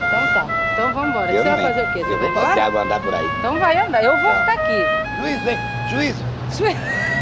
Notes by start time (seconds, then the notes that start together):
0.00 F5
0.47 E5
1.01 F5
2.01 C5
3.01 C#5
3.53 D#5
3.76 F5
3.92 F#5
4.02 F5
4.56 D#5
5.04 G#5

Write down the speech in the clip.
Então tá. Então vamos embora. Eu Você não vai fazer o quê? Você Eu vai vou embora? passear, vou andar por aí. Então vai andar. Eu vou Tá. ficar aqui. Juiz, vem. Juiz.